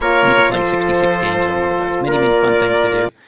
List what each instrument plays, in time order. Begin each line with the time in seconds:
0.00 bassoon A#3, saxophone F4, trumpet A#4, violin C#5
0.50 bassoon F3, trumpet A4, violin C5
2.06 bassoon A#3, trumpet A#4, violin D5